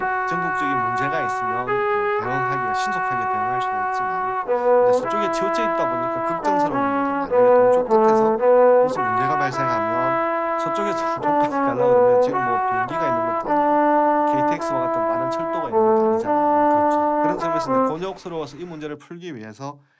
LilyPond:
\new Staff \with { instrumentName = "trombone" } { \time 4/4 \tempo 4 = 107 fis'2. gis'4 | fis'1 | b4 e'2~ e'8 d'8 | cis'4 b4 a4 b4 |
fis'4 e'2. | d'8 cis'8 b4 fis'4 e'4 | d'2 e'2 | a4 d'2 e'8 c'8 | }